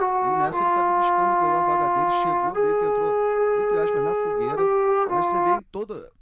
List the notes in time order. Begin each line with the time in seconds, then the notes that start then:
0.00 F#4
0.52 F4
2.53 G#4
4.56 G4
5.08 F4